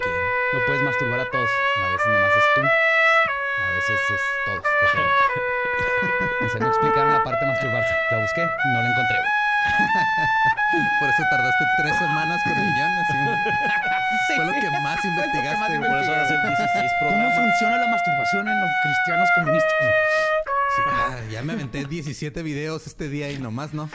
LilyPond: \new Staff \with { instrumentName = "trumpet" } { \time 4/4 \tempo 4 = 91 b'2 cis''4 d''4 | e''4 cis''2 d''8 cis''8 | b'2 a'4 e''4~ | e''4 fis''4 gis''4 a''4 |
gis''4 fis''4 gis''2~ | gis''4 fis''4 gis''2 | fis''4 f''2. | fis''4 f''8 dis''4. cis''4 | }